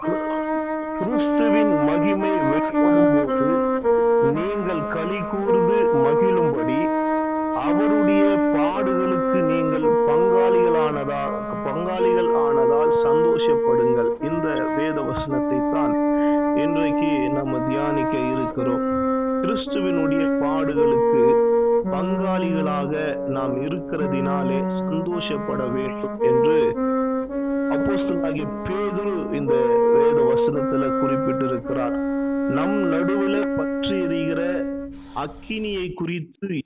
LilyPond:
\new Staff \with { instrumentName = "bassoon" } { \time 4/4 \tempo 4 = 55 dis'4 d'4 dis'8 d'8 c'8 ais8 | gis4 ais4 dis'4 d'4 | c'4 ais4 gis4 ais4~ | ais4 dis'4 d'2 |
dis'4 c'4 cis'4 ais4 | fis4 cis4 fis4 gis4 | ais8 c'8 cis'4 gis4 ais4 | c'4 cis'2. | }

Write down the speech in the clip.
கிறிஸ்துவின் மகிமை வெளிப்படும் போது நீங்கள் களி கூர்ந்து மகிழும்படி அவருடைய பாடுகளுக்கு நீங்கள் பங்காளிகளானதா பங்காளிகள் ஆனதால் சந்தோஷப்படுங்கள். இந்த வேத வசனத்தை தான் இன்றைக்கு நம்ம தியானிக்க இருக்கிறோம். கிறிஸ்துவினுடைய பாடுகளுக்கு பங்காளிகளாக நாம் இருக்கிறதினாலே சந்தோஷப்பட வேண்டும் என்று அப்போஸ்தலாகிய பேதுரு இந்த வேத வசனத்துல குறிப்பிட்டிருக்கிறார். நம் நடுவுல பற்றி எறிகிற அக்கினியை குறித்து